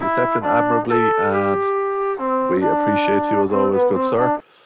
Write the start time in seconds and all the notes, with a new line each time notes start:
0.00 E4
0.42 D4
0.89 A4
1.33 G4
2.18 C4
2.60 D4
3.50 C4
3.72 B3
3.93 C4
4.18 D4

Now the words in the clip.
You stepped in admirably, and we appreciate you as always, good sir.